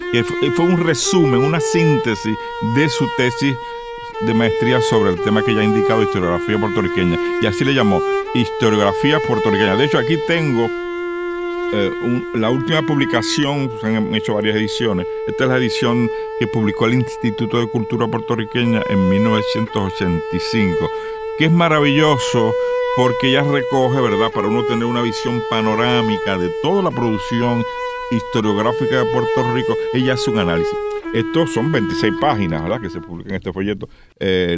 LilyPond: \new Staff \with { instrumentName = "violin" } { \time 4/4 \tempo 4 = 58 f'4 g'8 a'8 ais'2 | a'4 g'4 f'4. g'8 | a'2 f'2 | e'4 a'2.~ |
a'2 b'4 a'4~ | a'4 b'2 a'8 gis'8 | a'2 b'4. a'8~ | a'4 gis'4 e'2 | }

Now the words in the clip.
que fue un resumen, una síntesis de su tesis de maestría sobre el tema que ya he indicado, historiografía puertorriqueña. Y así le llamó, historiografía puertorriqueña. De hecho, aquí tengo eh, la última publicación, se han hecho varias ediciones, esta es la edición que publicó el Instituto de Cultura Puertorriqueña en 1985, que es maravilloso porque ya recoge, ¿verdad?, para uno tener una visión panorámica de toda la producción historiográfica de Puerto Rico, ella hace un análisis. Estos son 26 páginas, ¿verdad?, que se publican en este folleto. Eh,